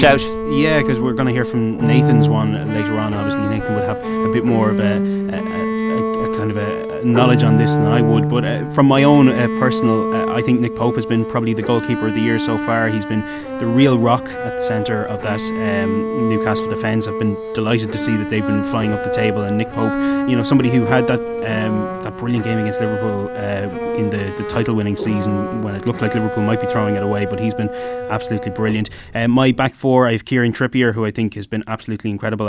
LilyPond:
\new Staff \with { instrumentName = "double bass" } { \time 4/4 \tempo 4 = 67 a2 d4 d'8 cis'8 | b8 a8 g4 a2 | d2 a2~ | a4 d'2 c'4 |
b4 a2. | d'8 cis'8 b4 cis'4 ais4 | fis4 b4. ais8 gis4 | fis4 b2. | }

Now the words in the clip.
Mapped out? Yeah, because we're going to hear from Nathan's one later on. Obviously, Nathan would have a bit more of a, a, a, a kind of a, knowledge on this than I would. But uh, from my own uh, personal, uh, I think Nick Pope has been probably the goalkeeper of the year so far. He's been the real rock at the centre of that um, Newcastle defence. I've been delighted to see that they've been flying up the table. And Nick Pope, you know, somebody who had that um, that brilliant game against Liverpool uh, in the, the title winning season when it looked like Liverpool might be throwing it away, but he's been absolutely brilliant. Uh, my back four, I have Kieran Trippier, who I think has been absolutely incredible.